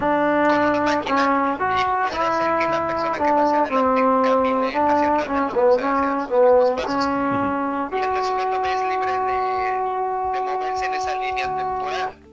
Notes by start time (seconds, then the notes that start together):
0.00 D4
1.07 C#4
1.59 F#4
2.12 E4
3.17 D4
3.69 C4
4.72 D4
5.26 C#4
5.54 B3
5.79 C#4
6.28 B3
6.86 C#4
7.91 F#4